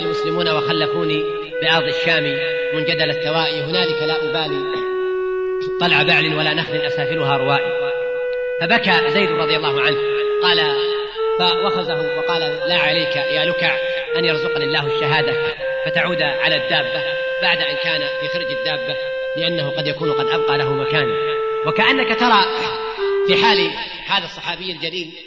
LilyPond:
\new Staff \with { instrumentName = "clarinet" } { \time 4/4 \tempo 4 = 81 gis'2 b'2~ | b'4 ais'4 fis'2~ | fis'4 b'2. | a'4 gis'2 a'4 |
b'4 c''2 ais'4 | a'8 ais'8 c''2.~ | c''2. a'4~ | a'2. g'4 | }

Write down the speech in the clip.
المسلمون وخلفوني بأرض الشام منجدل التوائي هنالك لا أبالي طلع بعل ولا نخل أسافلها روائي. فبكى زيد رضي الله عنه قال فوخزه وقال لا عليك يا لكع أن يرزقني الله الشهادة فتعود على الدابة بعد أن كان في خرج الدابة لأنه قد يكون قد أبقى له مكانا وكأنك ترى في حال هذا الصحابي الجليل